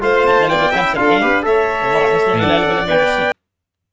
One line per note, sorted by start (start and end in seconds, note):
0.00 0.49 A3
0.00 0.71 F4
0.00 0.49 C5
0.00 0.26 F5
0.26 0.49 A5
0.49 0.72 B3
0.49 0.71 D5
0.49 0.95 G5
0.71 0.96 C#4
0.71 0.96 E4
0.71 0.94 E5
0.95 1.45 D4
0.95 1.20 F4
0.95 1.21 A4
0.95 1.43 F5
1.21 1.42 G4
1.21 1.44 B4
1.42 2.40 A3
1.42 2.85 A4
1.42 2.40 C#5
1.42 2.38 E5
2.38 2.64 D4
2.38 3.32 D5
2.38 2.86 F#5
2.64 2.88 C#4
2.87 3.32 B3
2.87 3.32 B4
2.87 3.32 G5